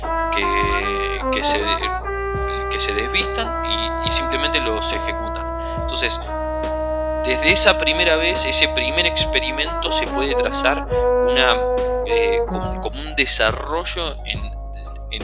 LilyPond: \new Staff \with { instrumentName = "trombone" } { \time 4/4 \tempo 4 = 149 e'4 f'4 g'4 c'8 d'8 | e'8 fis'8 g'2.~ | g'8 e'2.~ e'8~ | e'2.~ e'8 dis'8~ |
dis'1~ | dis'1 | e'8 dis'8 cis'8 b8 cis'4 b4~ | b2 ais4 fis4 | }